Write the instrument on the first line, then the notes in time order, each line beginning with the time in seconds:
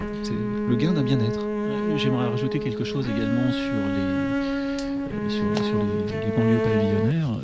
cello
0.00 G#3
3.06 C#4
5.11 G#3
6.11 A3